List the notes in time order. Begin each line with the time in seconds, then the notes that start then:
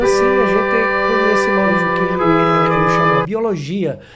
0.00 G3 G4 B4 D5
1.64 F3
2.18 E3 G#4 E5
2.69 D5